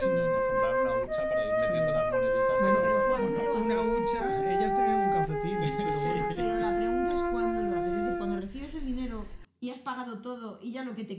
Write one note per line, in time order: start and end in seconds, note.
0.00 1.05 C5
1.07 2.11 D#5
2.11 3.17 C5
3.17 4.21 A#4
4.21 5.26 G4
5.28 6.33 G#4
6.34 8.44 F4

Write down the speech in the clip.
y no- nos compraron una hucha para ir metiendo Sí. las moneditas. Bueno, que nos pero daban. ¿cuándo Bueno, lo una hucha, ellas tenían un calcetín, pero bueno. Pero, pero la pregunta es cuándo lo haces. Es decir, cuando recibes el dinero y has pagado todo y ya lo que te